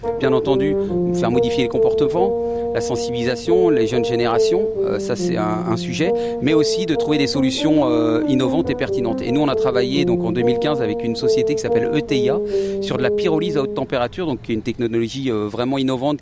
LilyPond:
\new Staff \with { instrumentName = "tuba" } { \time 4/4 \tempo 4 = 139 ais8 a8 g4 f4 ais4 | a4 ais2. | a4 ais4 a4 g4 | f2 ais4 a4 |
ais4 c'8 d'8 dis'4 d'8 c'8 | b8 g8 c'8 ais8 a8 g8 f4 | ais2 a4 ais4 | gis4 g4 gis2 | }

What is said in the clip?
bien entendu faire modifier les comportements, la sensibilisation, les jeunes générations, euh, ça c'est un, sujet, mais aussi de trouver des solutions euh, innovantes et pertinentes. Et nous, on a travaillé donc en 2015 avec une société qui s'appelle ETIA sur de la pyrolyse à haute température, donc qui est une technologie euh, vraiment innovante